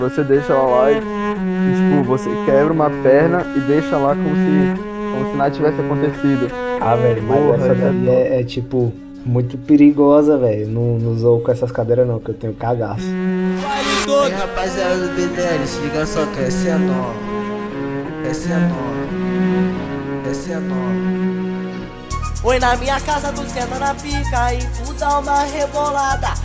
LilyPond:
\new Staff \with { instrumentName = "cello" } { \time 4/4 \tempo 4 = 88 cis'8 b8 a8 gis8 fis4 gis4 | cis4 cis'4 fis4 gis4 | cis4 cis'8 b8 a8 gis8 fis4 | cis'1~ |
cis'2. fis4 | gis4 ais8 c'8 cis'8 c'8 ais8 gis8 | fis4 gis4 cis8 dis8 f8 cis8 | fis4 cis4 fis2 | }